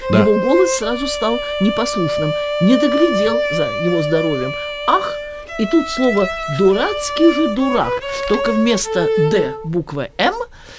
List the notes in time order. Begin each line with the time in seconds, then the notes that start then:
0.00 C5
0.81 D5
5.48 E5
6.72 D5
7.59 C#5
7.83 B4
8.01 C#5
8.83 A4